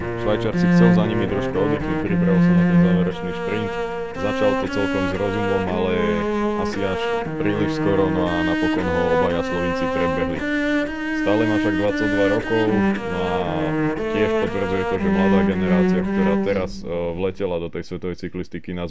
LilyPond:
\new Staff \with { instrumentName = "cello" } { \time 4/4 \tempo 4 = 116 ais,4 f4 ais,8 c8 d8 dis8 | f2 ais2 | c'4 cis'4 ais4 gis4~ | gis4 ais4 dis2 |
dis'4 b4 c'2 | d'4 dis'2 d'4 | dis'8 g8 ais4 dis4 a4 | ais4 g4 fis4 g4 | }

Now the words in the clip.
Švajčar si chcel za nimi troška oddychnúť, pripravil sa na ten záverečný šprint. Začal to celkom s rozumom, ale asi až príliš skoro, no a napokon ho obaja Slovinci predbehli. Stále má však 22 rokov, no a tiež potvrdzuje to, že mladá generácia, ktorá teraz uh, vletela do tej svetovej cyklistiky, nás